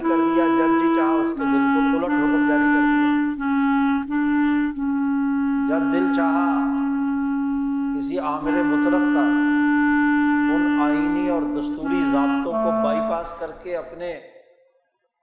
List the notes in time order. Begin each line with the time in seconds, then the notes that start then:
0.00 E4
1.35 C#4
2.06 D4
3.36 C#4
4.07 D4
4.73 C#4
8.42 D4
11.79 C#4
12.48 A3